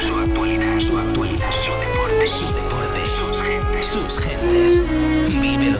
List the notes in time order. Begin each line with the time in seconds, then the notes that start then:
0.01 E4
1.38 C5
1.84 B4
2.06 A4
2.30 G#4
4.41 F4
4.85 D#4
5.31 C#4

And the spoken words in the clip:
Su actualidad. Su actualidad. Su deporte. Su deporte. Sus gentes. Sus gentes. Vive lo